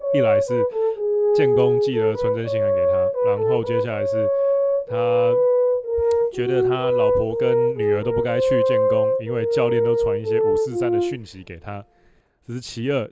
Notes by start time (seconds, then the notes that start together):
0.00 C#5
0.47 B4
0.72 A4
0.95 G#4
1.92 A4
2.13 B4
2.43 C#5
3.14 B4
3.37 A4
3.63 B4
3.88 C#5
4.88 B4
5.83 A#4
6.33 F#4
6.78 B4
7.29 A#4
7.75 G#4
8.02 A#4
8.26 C5
9.25 A#4
10.23 A4
10.71 F4